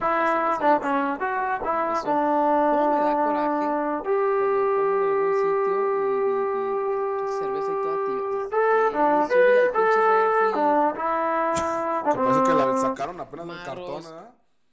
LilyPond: \new Staff \with { instrumentName = "trombone" } { \time 4/4 \tempo 4 = 148 e'4. d'8 cis'4 fis'4 | e'4 d'2.~ | d'2 g'2~ | g'1~ |
g'1~ | g'4 a'4 d'4 b'4 | a'2 d'4 e'4~ | e'4.~ e'16 d'16 c'2 | }